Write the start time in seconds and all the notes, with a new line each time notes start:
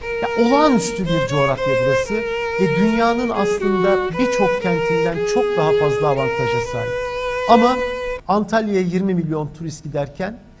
0.01 A#4
1.05 C5
1.28 C#5
1.56 C5
2.05 A#4
3.34 G#4
3.60 F#4
4.13 B4
4.60 A#4
5.14 G#4
6.16 A#4
6.65 B4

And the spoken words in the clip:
Ya olağanüstü bir coğrafya burası ve dünyanın aslında birçok kentinden çok daha fazla avantaja sahip. Ama Antalya'ya 20 milyon turist giderken